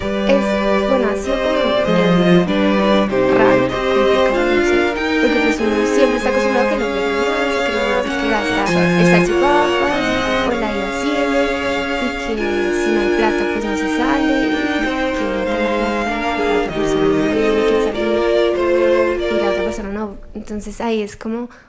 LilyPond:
<<
  \new Staff \with { instrumentName = "violin" } { \time 4/4 \tempo 4 = 97 d''2 dis''8 d''8 dis''4 | d''4 c''4 dis''4 f''4 | g''4 gis''2 f''4~ | f''4 fis''4 gis''4 fis''4~ |
fis''4 f''2. | gis''2 g''2~ | g''4 f''2 dis''4~ | dis''4 d''4 c''4 d''4 | }
  \new Staff \with { instrumentName = "violin" } { \time 4/4 b'2 c''2 | b'4 g'4 c''4. ais'8~ | ais'4 gis'4 c''4 cis''4~ | cis''2 c''4 cis''4 |
dis''4 cis''2. | ais'1 | c''2 ais'8 gis'8 g'4 | a'4 ais'4 c''4 ais'4 | }
  \new Staff \with { instrumentName = "viola" } { \time 4/4 g'2. gis'8 f'8 | d'8 dis'16 d'16 dis'4 g'4 f'4 | dis'8 d'8 dis'4 gis'2~ | gis'4 cis'8 dis'8 f'2 |
dis'8 gis'2.~ gis'8 | f'2 dis'2~ | dis'2 d'4 dis'4~ | dis'4 f'2. | }
  \new Staff \with { instrumentName = "cello" } { \time 4/4 g2 c'4 f4 | g4 c4 c'4 d'4 | dis'4 c'4 gis4 cis'4~ | cis'8 b8 ais4 f4 ais4 |
c'4 cis'2. | d'2 dis'4. d'8 | c'8 ais8 gis4 ais4 dis4 | c'4 ais4 a4 ais4 | }
>>